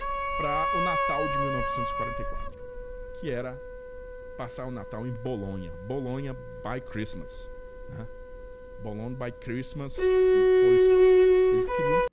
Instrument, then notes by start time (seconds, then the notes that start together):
viola
0.00 C#5
2.48 B4
9.98 F#4
11.67 B4